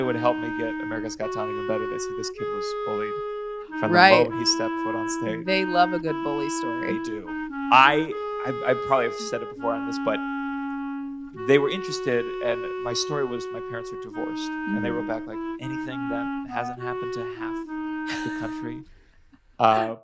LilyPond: \new Staff \with { instrumentName = "clarinet" } { \time 4/4 \tempo 4 = 102 dis'2 fis'2 | gis'2~ gis'16 dis'4 e'8.~ | e'4~ e'16 dis'4 e'4.~ e'16~ | e'16 dis'8 cis'8 dis'8 gis'2~ gis'16~ |
gis'16 cis'2. fis'8.~ | fis'1 | dis'2 e'8 dis'8 cis'4 | b8 fis'4 e'8 dis'2 | }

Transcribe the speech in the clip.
it would help me get America's Got Talent even better. They said this kid was bullied from the Right. moment he stepped foot on stage. they love a good bully story. They do. I, I I probably have said it before on this, but they were interested, and my story was my parents are divorced, and they wrote Mhm. back like anything that hasn't happened to half the country, uh,